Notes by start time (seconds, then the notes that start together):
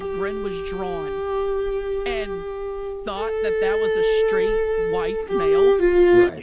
0.00 G4
3.16 A4
5.28 G4
5.79 F4